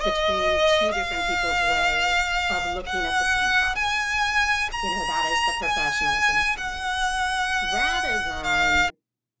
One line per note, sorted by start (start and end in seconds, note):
0.00 0.92 D#5
0.92 2.79 F5
2.86 3.75 F#5
3.75 4.69 G#5
4.71 5.62 A#5
5.62 6.56 G#5
6.57 8.43 F#5
8.43 8.90 F5